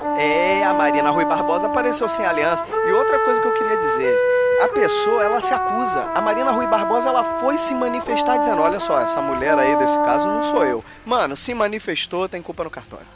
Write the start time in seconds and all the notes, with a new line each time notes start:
0.00 D4
1.99 E4
2.71 A4
4.02 B4
4.72 G#4
5.41 F#4
6.04 E4
8.08 D4
8.77 E4
9.43 D4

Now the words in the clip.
É, a Marina Rui Barbosa apareceu sem aliança. E outra coisa que eu queria dizer, a pessoa, ela se acusa. A Marina Rui Barbosa, ela foi se manifestar dizendo, olha só, essa mulher aí desse caso não sou eu. Mano, se manifestou, tem culpa no cartório.